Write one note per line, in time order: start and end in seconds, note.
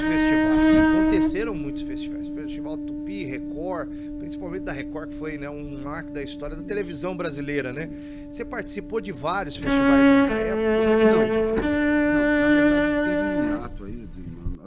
0.00 1.25 D#4
1.25 9.64 D4
9.66 10.28 C#4
10.28 11.57 A3
11.62 13.55 D4